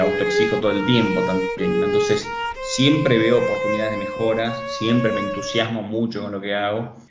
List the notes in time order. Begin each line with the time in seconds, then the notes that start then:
0.00 G#4
0.63 A#4
1.58 G#4
2.22 A#4
2.55 C5
4.45 C#5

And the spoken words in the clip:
autoexijo todo el tiempo también. Entonces, siempre veo oportunidades de mejoras, siempre me entusiasmo mucho con lo que hago